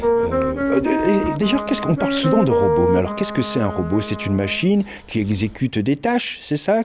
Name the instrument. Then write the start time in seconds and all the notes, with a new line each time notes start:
bassoon
0.00 A#3
0.30 C4
0.54 C#4
0.84 D#4
1.40 G#3
1.95 C#4
2.21 C4
2.47 A#3
3.04 G#3